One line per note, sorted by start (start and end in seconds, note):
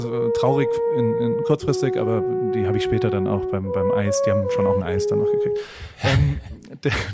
0.00 1.60 A#4
1.60 3.63 F#4
3.64 4.04 B4
4.04 4.43 C#5
4.43 4.83 B4
4.85 5.66 G#4